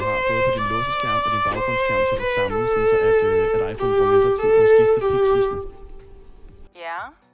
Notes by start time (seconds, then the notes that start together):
0.00 C5
0.57 D5
1.55 C5
2.18 B4
2.49 A4
3.79 G4
4.38 A4
5.00 G4